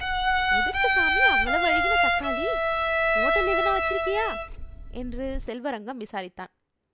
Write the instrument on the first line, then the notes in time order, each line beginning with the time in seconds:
violin
0.00 F#5
0.73 G5
1.46 F5
2.23 E5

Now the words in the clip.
எதுக்கு சாமி அவ்வளவு அழுகின தக்காளி? ஓட்டல் எதுனா வச்சிருக்கியா? என்று செல்வரங்கம் விசாரித்தான்.